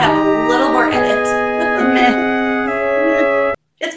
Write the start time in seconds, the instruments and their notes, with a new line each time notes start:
0.00 tuba D#4, trombone G4, horn D#5, trumpet A#5
0.89 tuba B3, trombone G#4, trumpet G#5
1.79 tuba C4, trumpet F#5
2.65 tuba C#4, horn C#5, trumpet E5